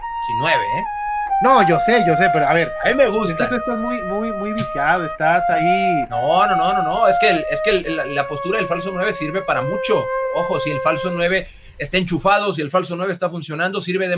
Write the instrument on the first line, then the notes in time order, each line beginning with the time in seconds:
flute
0.00 A#5
0.85 G#5
1.29 G5
1.70 F5
2.58 D#5
5.19 F5
6.08 F#5
6.94 F5
7.36 D#5
7.84 C#5
9.53 C5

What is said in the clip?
sin nueve, ¿eh? No, yo sé, yo sé, pero a ver. A mí me gusta. tú estás muy, muy, muy viciado, estás ahí. No, no, no, no, no. Es que, es que la, postura del falso 9 sirve para mucho. Ojo, si el falso 9 está enchufado, si el falso 9 está funcionando, sirve de